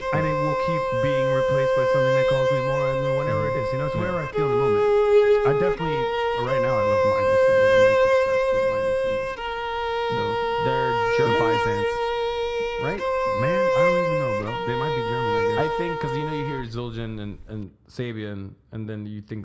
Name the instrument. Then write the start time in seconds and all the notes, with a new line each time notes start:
violin
0.00 C5
4.32 G#4
5.77 A#4
6.47 C5
9.36 A#4
12.98 C5
14.46 A#4